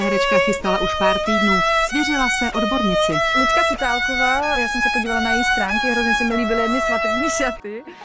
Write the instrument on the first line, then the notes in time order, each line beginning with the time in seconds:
violin
0.00 C#5
0.63 D#5
1.25 E5
1.89 F#5
2.53 D#5
3.11 E5
3.78 F#5
4.42 G#5
5.05 F#5
5.68 G#5
6.30 E5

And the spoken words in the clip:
herečka chystala už pár týdnů. Svěřila se odbornici. Lucka Kutálková, já jsem se podívala na její stránky, hrozně se mi líbily jedny svatební šaty,